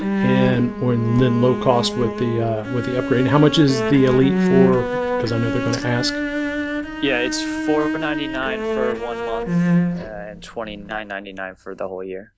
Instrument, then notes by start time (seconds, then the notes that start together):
cello
0.00 G3
0.55 G#3
2.64 C#4
3.67 A3
3.95 G#3
4.21 F#3
4.73 B3
5.28 C#4
5.79 D4
6.83 D#4
8.43 A3
8.95 A#3
9.46 F3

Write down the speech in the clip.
and or then low cost with the uh, with the upgrade. And how much is the Elite for? Because I know they're going to ask. Yeah, it's four ninety nine for one month uh, and twenty nine ninety nine for the whole year.